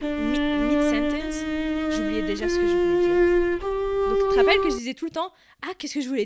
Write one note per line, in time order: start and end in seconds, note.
0.01 1.18 D4
1.18 2.38 D#4
2.40 3.60 F4
3.61 4.78 G4